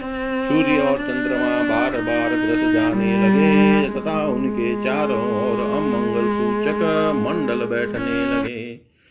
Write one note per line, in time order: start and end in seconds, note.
0.00 0.96 C4
0.96 1.93 D4
1.95 2.92 D#4
2.92 3.84 G3
3.84 7.95 G#3
7.97 8.45 C#4